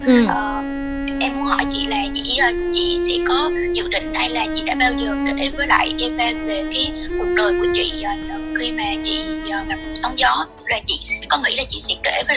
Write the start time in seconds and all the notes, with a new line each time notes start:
0.00 C#4
2.37 F4
3.97 D#4
4.71 C#4
5.52 D#4
7.09 F4
7.88 D#4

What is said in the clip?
Ừ. uh, em muốn hỏi chị là chị ờ, chị sẽ có dự định hay là chị đã bao giờ kể với lại Eva về cái cuộc đời của chị ờ, khi mà chị ờ, gặp sóng gió là chị có nghĩ là chị sẽ kể với